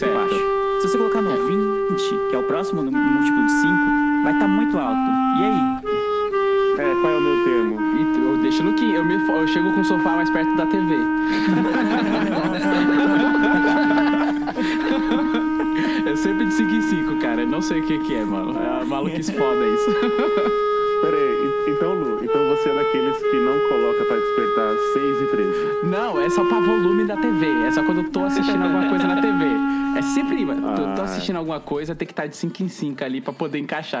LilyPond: \new Staff \with { instrumentName = "clarinet" } { \time 4/4 \tempo 4 = 62 g'2. d'4~ | d'4 c'4 gis'8 g'8 f'4 | dis'1~ | dis'4 d'2 dis'4~ |
dis'1 | gis'2. a'4 | gis'2. f'4 | dis'4 cis'2. | }